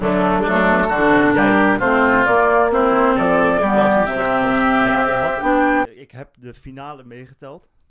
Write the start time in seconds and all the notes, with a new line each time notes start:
0.00 D3 F#3 A3 D4
0.42 F#3 A3 D4 A4
0.88 D3 D4 F#4
1.32 G3 G4 A#4
1.79 A3 C4 F4 C5
2.25 A#3 D5
2.71 C4 E4 C5
3.15 F3 A4 D5
3.60 G3 B3 G4
4.06 C3 C4 E5
4.93 C4
5.40 B3 D4 G5